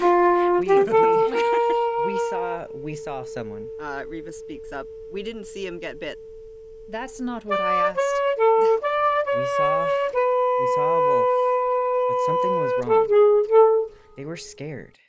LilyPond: \new Staff \with { instrumentName = "saxophone" } { \time 4/4 \tempo 4 = 138 f'4. g'8 a'4 ais'4~ | ais'2 a'2~ | a'1~ | a'1~ |
a'4~ a'16 d''4 cis''4 a'8.~ | a'16 d''4 cis''2 b'8.~ | b'1~ | b'4. a'8 gis'4 a'4 | }